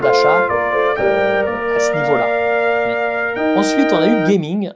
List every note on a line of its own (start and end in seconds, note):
0.00 0.49 A3
0.00 0.96 F4
0.00 0.49 C5
0.00 0.48 F5
0.48 0.73 A#3
0.48 0.71 A#4
0.48 0.96 D5
0.71 0.97 A3
0.71 0.95 C5
0.96 1.45 G3
0.96 4.32 A#4
0.96 3.36 D5
0.96 1.44 G5
1.45 3.36 A#3
1.45 1.93 D5
1.93 3.35 F5
3.35 4.32 D#4
3.35 4.32 D#5
3.35 4.31 G5